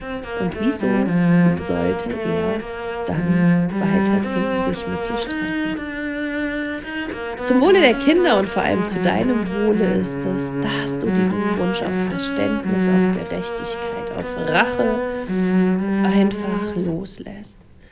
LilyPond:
\new Staff \with { instrumentName = "cello" } { \time 4/4 \tempo 4 = 114 c'8 ais8 a8 g8 f4 ais4 | a4 ais4 f4 g4 | c'4 ais4 dis'4 d'4~ | d'4 dis'8 ais8 b8 gis8 cis'8 b8 |
ais8 gis8 fis8 gis8 ais8 fis8 cis4~ | cis4 fis8 gis8 ais8 fis8 cis'4 | fis4 ais2 b4~ | b4 fis4 g4 gis4 | }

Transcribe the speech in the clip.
Und wieso sollte er dann weiterhin sich mit dir streiten? Zum Wohle der Kinder und vor allem zu deinem Wohle ist es, dass du diesen Wunsch auf Verständnis, auf Gerechtigkeit, auf Rache einfach loslässt.